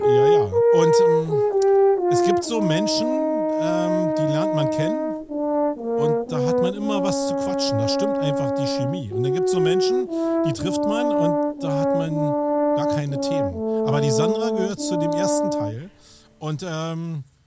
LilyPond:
\new Staff \with { instrumentName = "horn" } { \time 4/4 \tempo 4 = 122 gis'4 ais'4. gis'8 g'4 | f'4 dis'2.~ | dis'2~ dis'8. d'4 ais16~ | ais8. b4 cis'2~ cis'16~ |
cis'2~ cis'8 fis'4.~ | fis'8 e'4 d'2 cis'8~ | cis'8 d'2 cis'4 a8~ | a2 d'2 | }